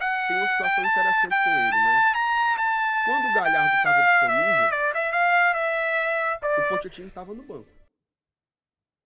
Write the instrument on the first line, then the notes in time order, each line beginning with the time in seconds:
trumpet
0.00 F#5
0.64 G5
0.84 A5
1.30 G5
1.71 A5
2.14 A#5
2.57 A5
3.44 G5
3.85 F5
4.28 E5
4.71 D5
4.94 E5
5.12 F5
5.53 E5
6.42 D5